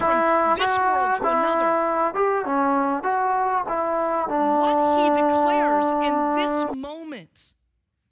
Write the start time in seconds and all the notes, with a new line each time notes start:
0.00 E4
0.59 F#4
1.23 E4
2.14 G4
2.45 C#4
3.03 F#4
3.68 E4
4.28 D4